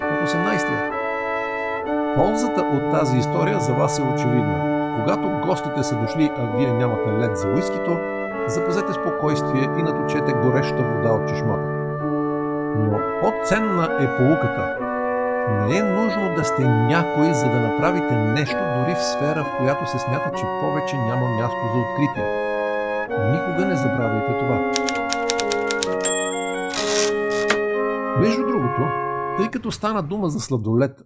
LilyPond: <<
  \new Staff \with { instrumentName = "trumpet" } { \time 4/4 \tempo 4 = 65 d''4 e''4 fis''2~ | fis''1 | e''4. d''2~ d''8~ | d''2 e''4 fis''4 |
d''4 e''4 fis''2 | gis''2 ais''2 | gis''4 fis''4 f''2 | dis''8 f''16 fis''16 dis''4.~ dis''16 cis''4~ cis''16 | }
  \new Staff \with { instrumentName = "horn" } { \time 4/4 a'1~ | a'2. b'4~ | b'4 a'4 fis'2~ | fis'4 a'2 cis''4 |
b'4. a'2~ a'8 | d''4 cis''2. | c''4 cis''4 gis'4 ais'4~ | ais'4 gis'2. | }
  \new Staff \with { instrumentName = "trombone" } { \time 4/4 fis'4 e'4 d'2~ | d'1~ | d'4 cis'4 a2~ | a4 fis'4 e'4 cis'4 |
fis'4 e'4 d'2 | fis'4 f'4 fis'4 f'4 | dis'4 cis'2.~ | cis'2 c'4 f'4 | }
  \new Staff \with { instrumentName = "tuba" } { \time 4/4 d'4 cis'4 d'4 d4~ | d4 d'4. cis'8 b8 a8 | g4 a4 d2~ | d4 d'4 cis'4 ais4 |
b4 cis'4 d'2 | b4 cis'4 fis2 | gis4 ais8 c'8 cis'8 c'8 ais8 gis8 | fis4 gis2 cis4 | }
>>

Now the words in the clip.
от 18 век. Ползата от тази история за вас е очевидна. Когато гостите са дошли, а вие нямате лед за уискито, запазете спокойствие и наточете гореща вода от чешмата. Но по-ценна е поуката. Не е нужно да сте някой, за да направите нещо дори в сфера, в която се смята, че повече няма място за открития. Никога не забравяйте това. Между другото, тъй като стана дума за сладолет,